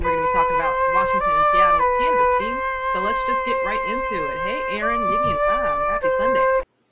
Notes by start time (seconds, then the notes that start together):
0.02 B4
0.61 C5
1.19 D5
1.79 B4
2.39 C5
4.80 D5
6.02 C5